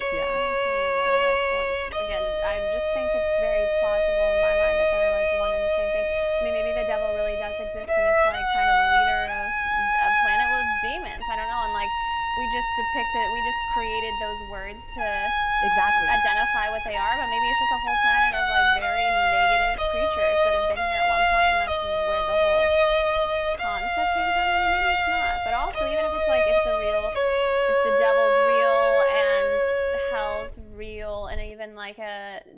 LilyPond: \new Staff \with { instrumentName = "violin" } { \time 4/4 \tempo 4 = 63 cis''2 dis''2~ | dis''1~ | dis''16 e''8 fis''4 gis''2 ais''16~ | ais''2.~ ais''8. gis''16~ |
gis''4.~ gis''16 ais''4 gis''8 fis''8 f''16~ | f''8. dis''4 f''4 dis''4~ dis''16~ | dis''8. f''2~ f''16 dis''4~ | dis''8 cis''2.~ cis''8 | }